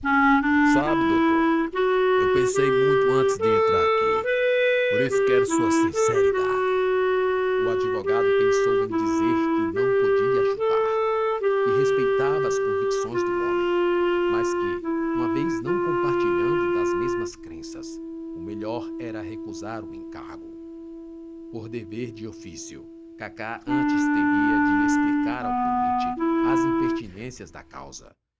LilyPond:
\new Staff \with { instrumentName = "clarinet" } { \time 4/4 \tempo 4 = 71 cis'8 d'8 e'4 fis'4 g'4 | a'4 b'4 g'8 e'8 a'16 g'16 fis'8~ | fis'4. g'4 e'4 g'8~ | g'8 a'4 g'2 f'8~ |
f'4. e'4 f'4.~ | f'8 e'2.~ e'8~ | e'1 | d'2 b4 e'4 | }